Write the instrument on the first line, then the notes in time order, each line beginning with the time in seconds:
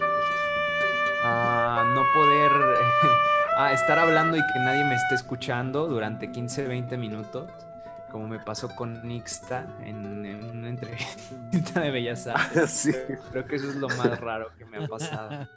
trumpet
0.00 D5
1.75 C#5
2.59 D5
3.47 E5
4.36 F#5
5.21 E5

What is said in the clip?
Ah, no poder ah, estar hablando y que nadie me esté escuchando durante 15, 20 minutos como me pasó con Nixta en, una entrevista de Bellas Artes. Creo que eso es lo más raro que me ha pasado.